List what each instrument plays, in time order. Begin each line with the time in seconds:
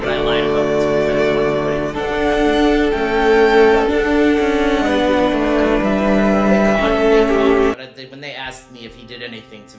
0.00 cello D3, viola A3, violin F#4 D5
1.93 viola D4, cello D4, violin A4 F#5
2.90 viola A3, cello C#4, violin G5
3.87 viola D4, cello D4, violin F#5
4.39 cello C#4
4.84 cello B3, violin B4
5.32 cello A3
5.81 cello G3, violin E5
6.79 cello A3, viola C#4, violin A4
7.28 violin G4